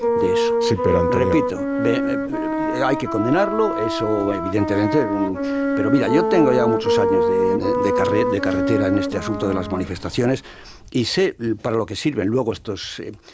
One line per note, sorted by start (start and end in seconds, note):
0.00 0.75 A#3
0.75 1.51 B3
1.53 2.29 C#4
2.30 3.04 D#4
3.04 4.55 E4
4.55 5.31 D#4
5.32 6.04 C#4
6.04 6.80 A3
6.83 7.59 A#3
7.60 8.35 B3
8.35 9.10 C#4
9.10 9.86 G#3